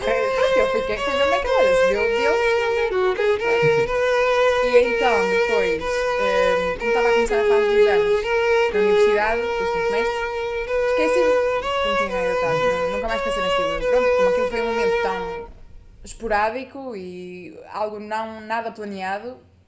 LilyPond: \new Staff \with { instrumentName = "violin" } { \time 4/4 \tempo 4 = 124 c''2 cis''4 c''4 | ais'2 fis'8 gis'8 ais'4 | b'2 ais'2 | b'2 ais'4 gis'4~ |
gis'4 ais'4 gis'4 ais'4~ | ais'2 b'2 | cis''4 b'2 cis''4~ | cis''8 b'4. ais'2 | }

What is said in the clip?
Pronto, eu fiquei, foi mesmo naquela, olha, se deu, deu, se não der, não deu. Pronto. e então, depois, um, como estava a começar a fase de exames na universidade, do segundo semestre, esqueci-me que me tinha candidatado, uhum. nunca mais pensei naquilo. Eu, pronto, como aquilo foi um momento tão esporádico e algo não nada planeado,